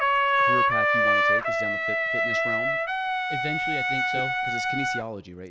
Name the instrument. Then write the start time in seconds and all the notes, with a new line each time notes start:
trumpet
0.00 C#5
0.69 D5
1.44 E5
2.87 F#5